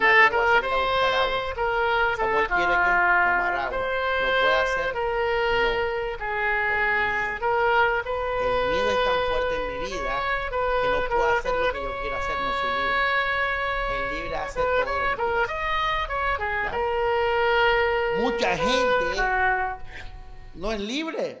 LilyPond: \new Staff \with { instrumentName = "oboe" } { \time 4/4 \tempo 4 = 97 a'8 ais'8 c''4. ais'4 a'8 | f'2 c''2 | ais'2 gis'2 | ais'4 b'2. |
cis''4 b'4 ais'8 b'8 cis''4~ | cis''2.~ cis''8 b'8 | cis''8 ais'8 dis''4 cis''8 gis'8 ais'4~ | ais'2 b'4 fis'4 | }